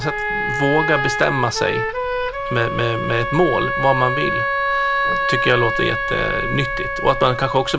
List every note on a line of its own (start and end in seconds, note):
0.00 1.54 G#4
1.54 1.93 A4
1.93 2.32 B4
2.32 7.77 C#5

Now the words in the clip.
ska våga bestämma sig med, med, med ett mål, vad man vill. Tycker jag låter jättenyttigt. Och att man kanske också